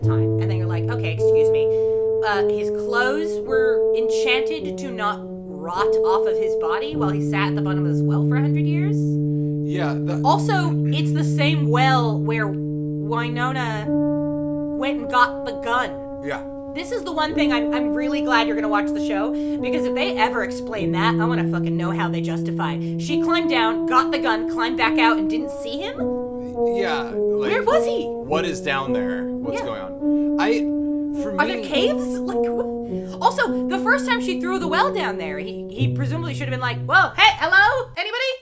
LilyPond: \new Staff \with { instrumentName = "tuba" } { \time 4/4 \tempo 4 = 52 a,4 a4 gis4 a4 | fis4 a4 d2~ | d1 | d'4 cis'2 d'4~ |
d'4 b4 e2 | e'4. dis'8 cis'8 b8 ais8 gis8 | ais8 fis8 b8 cis'8 d'4 cis'8 b8 | ais8 fis8 b4 fis4 b,4 | }